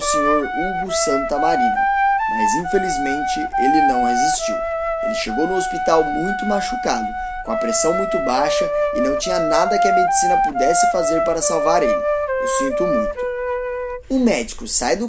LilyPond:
\new Staff \with { instrumentName = "flute" } { \time 4/4 \tempo 4 = 137 d''4 fis''4 e''4 fis''4 | g''4 a''4 fis''2 | g''4 fis''4 e''2 | fis''1~ |
fis''4 e''2 d''4~ | d''4 e''4 f''4 g''4 | f''4 e''4 d''2 | c''4 d''4 b'2 | }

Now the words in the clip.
Sr. Hugo Santa Marina, mas infelizmente ele não resistiu. Ele chegou no hospital muito machucado, com a pressão muito baixa e não tinha nada que a medicina pudesse fazer para salvar ele. Eu sinto muito. O médico sai do